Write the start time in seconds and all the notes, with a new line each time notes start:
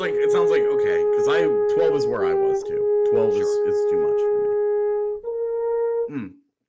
0.00 G#4
2.17 G4
2.61 G#4
5.23 A#4